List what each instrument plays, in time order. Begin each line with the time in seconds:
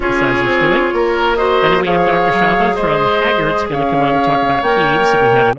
0.00 bassoon C#4, clarinet F4, oboe G#4, flute C#5
0.44 bassoon C4
0.93 bassoon A#3, oboe A#4
1.35 clarinet F#4, oboe C5, flute D#5
1.83 bassoon F3, clarinet G#4, oboe C#5, flute F5
2.32 bassoon F#3
2.75 bassoon G#3, oboe C5, flute D#5
3.70 bassoon C#4, oboe C#5, flute F5
4.62 bassoon A#3, clarinet A#4, flute G5